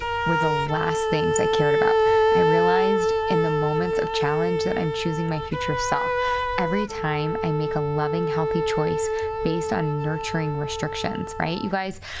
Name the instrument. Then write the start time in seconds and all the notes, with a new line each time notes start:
violin
0.00 A#4
0.68 A4
5.51 B4
6.87 A4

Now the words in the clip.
were the last things I cared about. I realized in the moments of challenge that I'm choosing my future self. Every time I make a loving, healthy choice based on nurturing restrictions, right? You guys